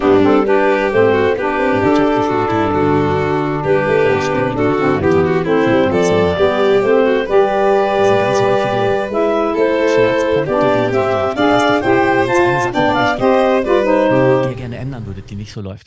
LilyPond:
<<
  \new Staff \with { instrumentName = "clarinet" } { \time 4/4 \tempo 4 = 132 g'8 a'8 b'4 c''4 b'4 | a'1 | b'2 a'4 g'4 | c''4 d''2 c''4 |
d''1 | e''4 c''2 d''4 | e''4 f''4 g''4 a''4 | g''8 f''8 dis''4 d''8 c''4. | }
  \new Staff \with { instrumentName = "violin" } { \time 4/4 d'4 g'4. fis'8 g'4~ | g'4 fis'8 e'8 fis'2 | g'2 fis'4 g'8 fis'8 | e'4 a'4 g'4. fis'8 |
b'1~ | b'4 a'2 g'4~ | g'4 d''4 c''2 | d''4 c''4 b'4 g'4 | }
  \new Staff \with { instrumentName = "saxophone" } { \time 4/4 b8 c'8 d'4 c'4 d'4~ | d'1~ | d'2~ d'8 c'8 b4 | c'2 b4 c'4 |
g'1 | e'2. d'4 | c'4 gis'4 g'4 f'4 | d'4 g'4 f'8 dis'4. | }
  \new Staff \with { instrumentName = "tuba" } { \time 4/4 g2 a4 b8 c'8 | d'2 d2 | g8 a8 b8 c'8 d'8 d8 e4 | a8 g8 f4 g4 a4 |
g1 | gis4 a2 b4 | c'4 d'4 e'4 f'4 | b4 c'4 g4 c4 | }
>>